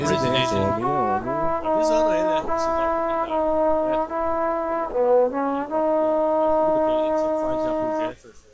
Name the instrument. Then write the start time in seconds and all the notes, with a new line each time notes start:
trombone
0.00 E4
0.81 F#4
1.22 E4
1.62 D#4
2.47 E4
3.28 D#4
4.08 E4
4.90 B3
5.30 C#4
5.69 D#4